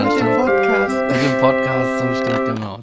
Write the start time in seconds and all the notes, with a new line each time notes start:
0.00 D4 F4 A4 F5
0.20 A4 C5 E5
0.45 G3 G4 F5
0.67 B4
0.86 C4 C5 E5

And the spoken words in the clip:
Mit dem stand, Podcast. mit dem Podcast, zum stimmt, genau.